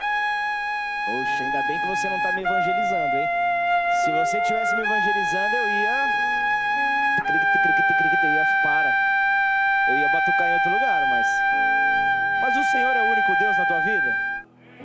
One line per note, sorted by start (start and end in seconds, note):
0.00 2.40 G#5
2.43 4.83 F5
4.83 7.23 G#5
7.24 14.44 G5